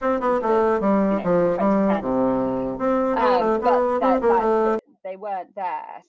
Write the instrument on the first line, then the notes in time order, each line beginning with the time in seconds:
bassoon
0.01 C4
0.20 B3
0.42 A3
0.80 G3
1.23 F3
1.58 G3
2.01 C3
2.78 C4
3.19 B3
3.38 A3
3.61 B3
4.01 C4
4.21 A#3
4.38 A3